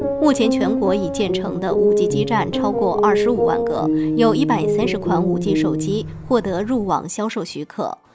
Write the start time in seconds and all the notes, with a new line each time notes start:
0.00 C#4
0.41 C4
0.84 C#4
1.26 F#3
1.69 G#3
2.10 C#3
2.52 C4
2.72 A#3
2.92 G#3
3.37 A#3
3.78 D#3
4.60 G#3
4.82 F#3
5.04 F3
5.44 D#3